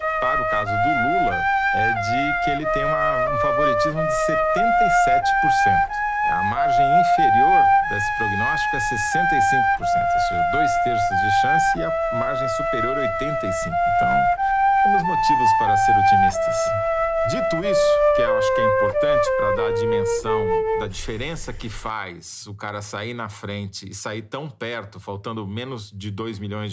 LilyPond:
\new Staff \with { instrumentName = "flute" } { \time 4/4 \tempo 4 = 92 dis''4 f''4 g''4 f''4 | dis''4 d''4 dis''4 f''4 | g''4 gis''4 f''4 g''4 | gis''2 g''4 f''4~ |
f''4 g''4 e''2~ | e''4 f''4 g''4 a''4 | g''4 e''2 d''4 | c''4 d''8 c''8 ais'4 a'4 | }